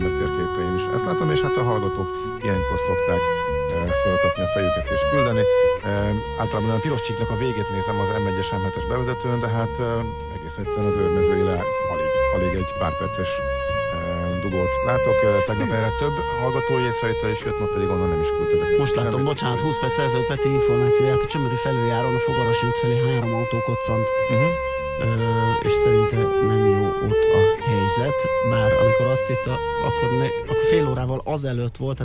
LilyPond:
\new Staff \with { instrumentName = "violin" } { \time 4/4 \tempo 4 = 62 fis'2~ fis'8 b'4. | cis''8 dis''8 cis''8 b'8 ais'2~ | ais'2. gis'4 | c''4 cis''2 c''4 |
ais'2 gis'2 | ais'4 gis'4 ais'2 | c''2 ais'8 gis'8 g'4 | a'8 ais'8 c''4. ais'4 a'8 | }